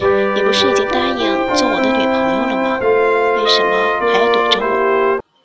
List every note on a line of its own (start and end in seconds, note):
0.00 0.59 G3
0.00 1.48 G4
0.00 1.18 B4
0.00 1.18 D5
0.60 0.89 G4
0.90 1.18 F4
1.18 1.48 E4
1.18 4.01 C5
1.18 2.81 G5
1.48 1.75 D4
1.48 1.76 F4
1.75 2.79 C4
1.75 2.80 E4
2.80 3.99 A3
2.80 4.59 F4
2.80 3.40 F5
3.44 4.00 D#5
4.00 5.19 A#3
4.00 4.45 A#4
4.00 4.60 D5
4.46 4.60 A4
4.59 5.18 E4
4.59 5.20 G4
4.59 5.19 C5